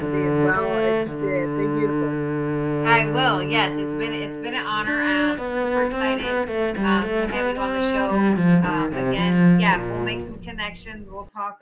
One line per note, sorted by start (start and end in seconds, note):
0.00 0.54 D3
0.55 1.06 A3
1.06 4.85 D3
4.86 5.37 D4
5.37 5.91 B3
5.91 6.18 C4
6.22 6.47 B3
6.47 6.74 A3
6.76 7.02 G3
7.02 7.29 A3
7.31 7.56 B3
7.56 8.10 C4
8.10 8.36 G3
8.36 8.63 F3
8.66 8.92 D#3
8.92 9.16 C3
9.16 9.70 F3
9.74 10.29 A#2